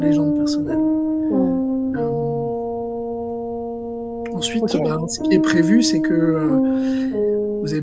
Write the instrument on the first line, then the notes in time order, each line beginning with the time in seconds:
tuba
0.00 D4
0.68 D#4
1.31 C4
1.95 A#3
5.19 D#4
6.47 C4
7.11 G#3